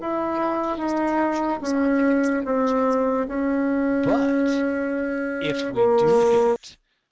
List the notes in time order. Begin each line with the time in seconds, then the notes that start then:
0.00 E4
0.77 D#4
1.61 C#4
2.45 C4
3.27 C#4
5.74 A#3